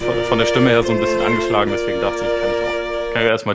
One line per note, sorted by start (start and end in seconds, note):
0.00 0.39 A#2
0.00 3.29 F4
0.00 0.82 A#4
0.00 0.82 D5
0.41 0.83 A#3
0.82 1.65 A3
0.82 1.65 C5
1.65 3.29 A#3
1.65 3.29 A#4
1.65 3.29 D5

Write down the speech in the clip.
von der Stimme her so ein bisschen angeschlagen. Deswegen dachte ich, kann ich auch kann ich erstmal